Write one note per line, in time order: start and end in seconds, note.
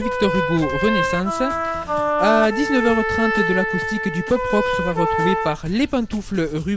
0.00 0.60 B4
0.60 1.22 C5
1.23 1.85 E4
1.86 2.47 D4
2.47 4.33 A4
4.34 4.95 B4
4.95 5.57 A4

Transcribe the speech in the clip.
Victor Hugo Renaissance. À 19h30 de l'acoustique du pop rock sera retrouvé par Les Pantoufles rue